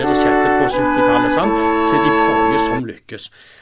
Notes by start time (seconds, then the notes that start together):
0.00 D4 F#4 A4 F#5
0.70 B3 D4 B4 G#5
1.40 A3 E4 C#5 A5